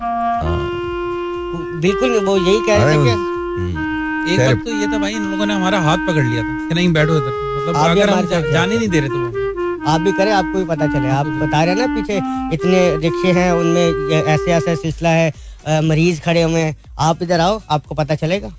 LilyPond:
\new Staff \with { instrumentName = "clarinet" } { \time 4/4 \tempo 4 = 129 ais4 f'2. | g'4 f'2. | dis'2 d'4 dis'4~ | dis'2. gis'4~ |
gis'2 ais'4 dis'8 f'8 | g'8 f'8 dis'2 d'4 | dis'4 d'4 c'4 g'4 | f'4 g'2. | }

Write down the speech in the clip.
हाँ, बिल्कुल नहीं वो यही कह रहे थे कि हम्म, एक वक्त तो ये था भाई इन लोगों ने हमारा हाथ पकड़ लिया था कि नहीं बैठो इधर। मतलब जाने नहीं दे रहे थे वो हमें। आप भी करें आपको भी पता चले। आप बता रहे हैं ना पीछे इतने रिक्शे हैं उनमें ऐसे ऐसा सिलसिला है मरीज़ खड़े हुए हैं। आप इधर आओ आपको पता चलेगा।